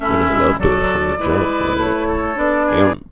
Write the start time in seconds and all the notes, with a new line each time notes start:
0.00 A3 C#4 E4 E5
0.30 G#3
0.58 F#3 F#4 A4 D5
1.17 G#3 E4 B4
1.77 A3 C#5
2.08 A4
2.34 B3 D4 D5
2.66 G#4